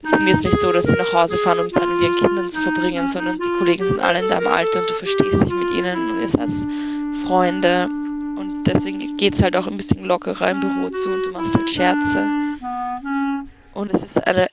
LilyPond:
\new Staff \with { instrumentName = "clarinet" } { \time 4/4 \tempo 4 = 143 dis'4 gis'4 ais'4 gis'4 | f'2 dis'4 cis'8 dis'8 | f'4 g'8 c''8 a'8 ais'8 a'4 | g'4 f'4 e'4 d'4~ |
d'1~ | d'1~ | d'4 cis'4 fis'4 e'4 | d'2 b4 cis'4 | }